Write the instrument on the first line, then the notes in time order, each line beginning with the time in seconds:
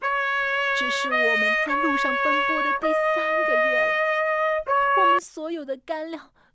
trumpet
0.02 C#5
1.10 D#5
1.67 C#5
2.82 D#5
4.66 C#5